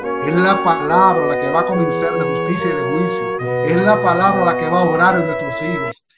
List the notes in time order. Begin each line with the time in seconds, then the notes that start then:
0.00 A#3 C#4 F#4 C#5
0.85 B3 D#5
1.70 E3 G#4 C#5
2.56 F#3 A#3 F#4
3.38 B2 B3 D#5
4.24 B3 F#4 B4
5.10 C#4 E4 E5
5.53 A#4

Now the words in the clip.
Es la palabra la que va a convencer de justicia y de juicio. Es la palabra la que va a obrar en nuestros hijos.